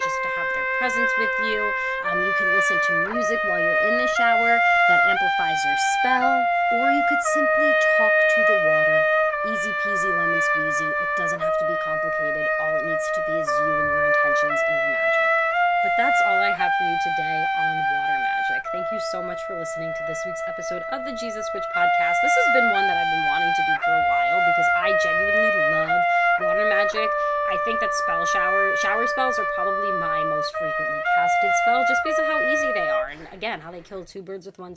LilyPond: \new Staff \with { instrumentName = "trumpet" } { \time 4/4 \tempo 4 = 58 c''2 d''4 dis''4 | f''4 g''4 f''4 dis''4~ | dis''4 d''2 dis''4~ | dis''4 d''4 e''4 f''4 |
g''2 e''2~ | e''4 f''4 g''4 f''4 | dis''4 f''8 dis''8 d''2~ | d''4. dis''8 f''4 dis''4 | }